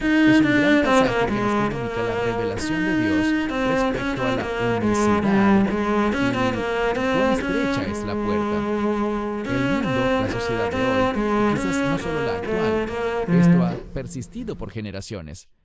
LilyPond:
\new Staff \with { instrumentName = "cello" } { \time 4/4 \tempo 4 = 140 dis'4 d'4 c'8 ais8 gis4 | ais2 dis'2~ | dis'16 c'4 cis'8 c'8 ais4 gis8.~ | gis16 g4 gis4 cis'8 c'8 ais8.~ |
ais16 c'4 cis'4 gis4.~ gis16~ | gis2 cis'4 c'4 | ais4 c'4 gis4 cis'4 | ais4 a4 ais4 f4 | }